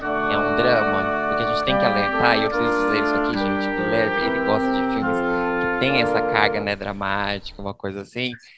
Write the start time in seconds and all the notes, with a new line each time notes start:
0.00 D3 A3 F#4 D5
1.66 G3 A#3 G4
2.07 A3 C4
2.50 A#3 D4 F4
2.92 A3
3.31 G3 G4 A#4
3.76 F3
4.17 E3 C4
4.58 C3
5.00 F3 F4 A4
5.84 D3 A#3 A#4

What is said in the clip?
É um drama, porque a gente tem que alertar, e eu preciso dizer isso aqui, gente, o Guilherme, ele gosta de filmes que tem essa carga, né, dramática, uma coisa assim,